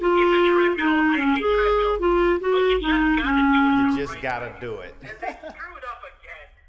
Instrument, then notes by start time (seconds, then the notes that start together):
clarinet
0.00 F4
0.76 D#4
1.17 C#4
1.39 G#4
1.99 F4
2.39 F#4
2.80 D#4
3.22 C#4